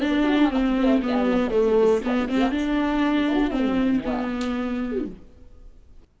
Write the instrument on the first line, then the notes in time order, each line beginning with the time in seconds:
viola
0.00 D4
0.50 C4
1.02 B3
1.50 A3
2.03 B3
2.28 C4
2.51 D4
3.50 C4
4.05 B3